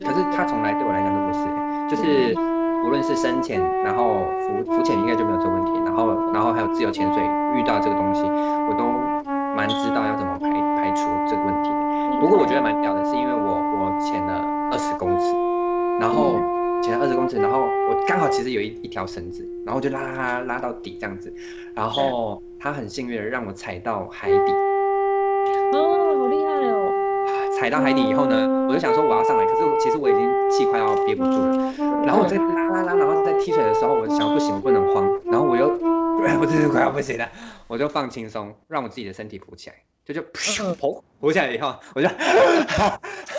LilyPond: \new Staff \with { instrumentName = "saxophone" } { \time 4/4 \tempo 4 = 52 d'2 e'4 fis'4 | e'2 d'2 | cis'4 d'2.~ | d'4 f'2 g'4 |
f'1~ | f'4 g'2. | c'4 a'4 g'4 c'8 d'8 | e'8 g'8 a'8 d'8 g'8 f'8 e'4 | }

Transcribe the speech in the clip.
可是他从来对我来讲都不是，就是无论是深潜，然后浮浮潜应该就没有这个问题。然后然后还有自由潜水遇到这个东西，我都。蛮知道要怎么排排除这个问题的，不过我觉得蛮屌的，是因为我我潜了二十公尺，然后潜了二十公尺，然后我刚好其实有一一条绳子，然后就拉拉拉到底这样子，然后他很幸运的让我踩到海底，哦，好厉害哦！踩到海底以后呢，我就想说我要上来，可是我其实我已经气快要憋不住了，然后我在拉拉拉，然后在踢水的时候，我想不行，我不能慌，然后我又。我真是快要不行了，我就放轻松，让我自己的身体浮起来，就就噗，浮起来以后，我就